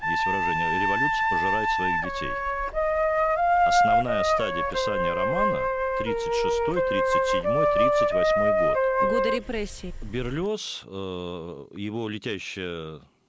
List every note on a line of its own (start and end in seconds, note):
0.00 2.02 A5
2.03 2.70 C#5
2.73 3.36 D#5
3.36 4.03 F5
4.05 4.38 D#5
4.38 4.72 C#5
4.73 6.05 C5
6.05 6.72 A#4
6.74 7.42 C5
7.43 8.10 D5
8.10 8.74 D#5
8.74 9.41 C5